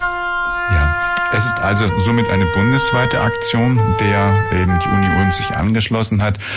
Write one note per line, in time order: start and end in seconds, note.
0.00 1.86 F4
1.87 3.75 A#4
3.75 4.67 A4
4.67 5.61 G4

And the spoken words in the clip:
Ja, es ist also somit eine bundesweite Aktion, der eben die Uni Ulm sich angeschlossen hat.